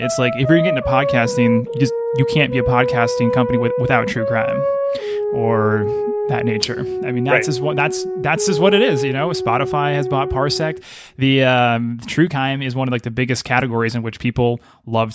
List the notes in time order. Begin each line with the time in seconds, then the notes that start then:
0.00 E5
0.42 D#5
0.82 C#5
1.22 B4
1.66 A#4
2.48 B4
4.15 C#5
4.98 G#4
6.66 F#4
8.32 G#4
9.16 F#4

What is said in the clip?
It's like if you're getting into podcasting, you just you can't be a podcasting company with, without true crime or that nature. I mean, that's right. just what that's that's just what it is. You know, Spotify has bought Parcast. The um, True Crime is one of like the biggest categories in which people love